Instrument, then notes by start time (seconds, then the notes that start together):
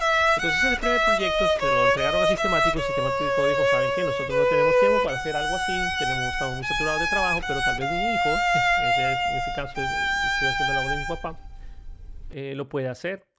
violin
0.00 E5
0.39 F#5
0.82 E5
1.19 D#5
1.59 C#5
1.97 D#5
2.37 E5
2.76 C#5
4.29 B4
5.08 F#5
6.62 G#5
7.42 F#5
7.80 F5
9.74 G5